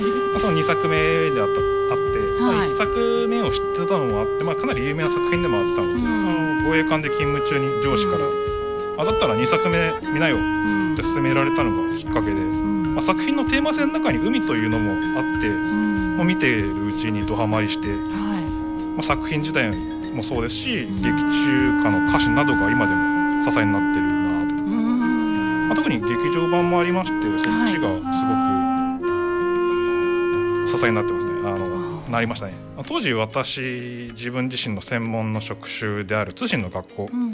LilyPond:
\new Staff \with { instrumentName = "clarinet" } { \time 4/4 \tempo 4 = 60 g'1~ | g'4 f'4 dis'4 gis'4~ | gis'4 a'4 dis'4 e'4 | dis'1~ |
dis'1~ | dis'4 d'2.~ | d'4 dis'4 f'4 dis'4 | c'4 f'2. | }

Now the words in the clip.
その2作目であったあって、はい、まあ、1作目を知ってたのもあって、まあ、かなり有名な作品でもあったので、うん、あの護衛艦で勤務中に上司から、うん。あだったら2作目見なよ って勧められたのがきっかけで、うん、まあ、作品のテーマ性の中に海というのもあって、うん、もう見ているうちにどハマりして、はい、まあ、作品自体もそうですし、うん、劇中歌の歌詞などが今でも支えになってるなという、まあ、特に劇場版もありましてそっちがすごく、はい、支えになってますね。あのなりましたね。当時私自分自身の専門の職種である通信の学校